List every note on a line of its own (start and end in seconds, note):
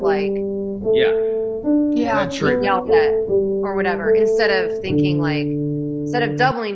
0.00 0.81 G3
0.83 1.63 A3
1.63 2.02 D4
2.02 2.43 C#4
2.44 2.85 B3
2.86 3.27 A3
3.28 4.03 G3
4.03 4.84 A3
4.89 6.51 D3